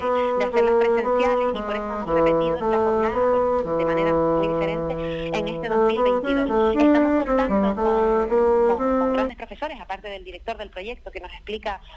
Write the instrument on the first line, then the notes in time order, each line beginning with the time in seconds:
bassoon
0.00 B3
0.51 A#3
1.03 B3
1.53 G#3
2.05 E3
2.59 A3
3.12 B3
3.63 E3
5.67 A3
5.95 B3
6.22 C#4
6.47 A3
6.73 D4
7.26 C4
7.48 G3
7.75 A3
8.29 A#3
8.77 C4